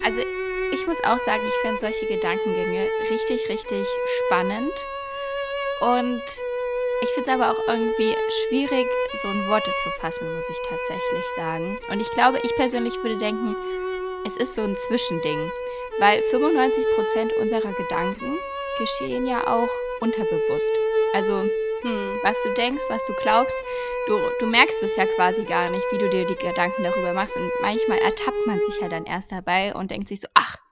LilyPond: \new Staff \with { instrumentName = "violin" } { \time 4/4 \tempo 4 = 66 fis'4 b'4 a'2 | b'4 cis''2 b'4 | a'4. b'8 cis''4 b'4~ | b'4 ais'4 fis'2 |
b'4. a'2 b'8 | cis''4 b'4 a'2 | b'4 c''4 b'4 a'4 | b'4 c''4 b'8 a'8 gis'4 | }